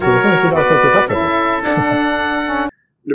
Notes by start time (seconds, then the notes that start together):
0.00 F#3 F#4 A#4 C#5
0.54 B3 B4 D5
1.07 C#4 E4 A4 E5
1.61 D4 F#5
2.44 C#4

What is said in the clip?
så då får inte Dreisaitl plats helt enkelt. Nu